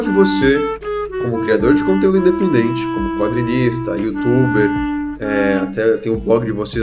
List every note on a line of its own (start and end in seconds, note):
0.00 0.51 D4
0.51 0.77 A4
0.81 1.07 G#4
1.09 1.31 F#4
1.31 1.57 E4
1.57 2.10 D4
2.12 4.11 E4
4.11 5.17 D4
5.18 5.71 C#4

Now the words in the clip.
que você, como criador de conteúdo independente, como quadrinista, youtuber, é, até tem um blog de vocês